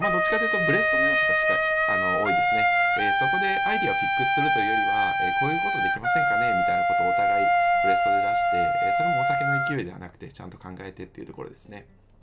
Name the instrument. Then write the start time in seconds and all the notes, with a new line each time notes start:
trumpet
0.01 D#5
2.25 F5
2.98 G5
6.03 F5